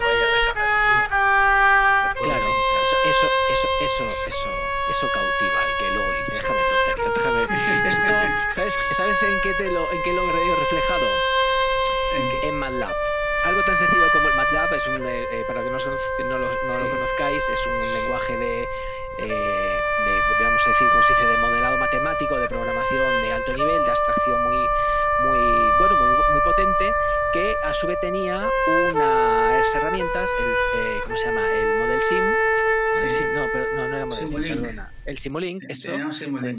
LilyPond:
\new Staff \with { instrumentName = "oboe" } { \time 4/4 \tempo 4 = 56 ais'8 gis'8 g'4 c''2 | cis''2 c''8 ais'8 gis'4 | cis''4 c''2. | d''2 c''2~ |
c''2 d''2~ | d''4 c''4 d''2~ | d''2~ d''8 c''8 a'4 | b'4 a'2. | }